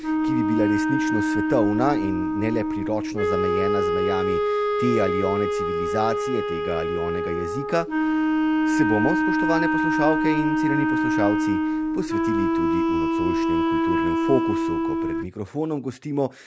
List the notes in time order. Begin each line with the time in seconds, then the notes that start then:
0.00 D#4
3.14 G#4
7.88 D#4
12.07 E4